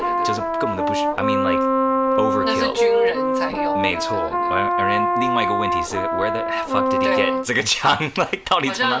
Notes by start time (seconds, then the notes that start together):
0.00 F4
0.37 E4
0.76 D4
1.17 C4
2.73 A#3
3.11 C4
3.55 D4
3.92 E4
4.31 F4
5.93 E4
6.67 C4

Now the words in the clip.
就是根本都不需，I mean like。Overkill，那是军人才用，没错。而而另外一个问题是，Where the fuck did he get 这个枪？来，到底怎么？